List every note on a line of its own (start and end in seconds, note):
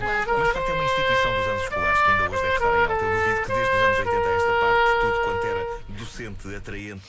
0.00 0.26 G#4
0.26 0.53 A#4
0.53 1.70 C5
1.70 2.29 D5
2.32 2.59 C5
2.59 2.88 A#4
2.88 3.46 A4
3.48 4.05 C5
4.05 5.80 A#4